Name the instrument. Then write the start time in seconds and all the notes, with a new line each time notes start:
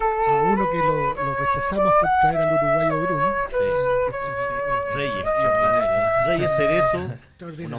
flute
0.00 A4
0.56 B4
1.16 C#5
1.76 D5
2.03 F#5
2.32 E5
2.89 C#5
3.52 B4
4.11 C#5
5.24 D#5
5.80 E5
6.38 D#5